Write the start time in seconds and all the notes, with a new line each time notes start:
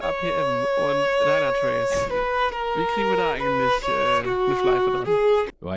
0.00 C#5
2.09 B4
2.51 A#4
3.38 B4
3.81 C#5
4.24 F#4
5.05 G#4